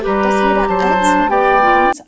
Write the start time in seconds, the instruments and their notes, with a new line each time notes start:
0.00 bassoon G3, clarinet G4, oboe B4, flute A#5
0.68 bassoon F#3, oboe C5, flute A5
1.00 clarinet D4
1.28 bassoon B3, clarinet G4, oboe D5, flute G5
1.61 clarinet F4